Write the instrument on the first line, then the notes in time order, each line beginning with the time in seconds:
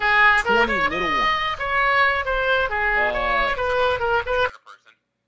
oboe
0.00 G#4
0.44 A#4
0.67 C#5
0.90 D#5
1.58 C#5
2.25 C5
2.69 G#4
3.13 C#5
3.56 B4
3.99 A#4
4.26 B4